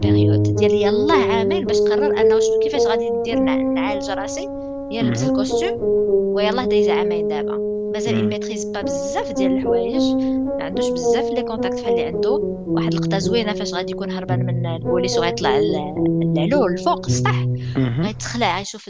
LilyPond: \new Staff \with { instrumentName = "tuba" } { \time 4/4 \tempo 4 = 109 gis,4 gis4 g4 gis4 | a4 ais4 c'4 cis'4~ | cis'4. c'8 ais8 gis8 g4 | gis1 |
cis'4 c'8 ais8 c'4 cis'8 b8 | ais4 b8 ais8 gis8 fis8 e4 | fis2 b,4 b8 ais8 | gis8 fis8 e4 fis4 b,4 | }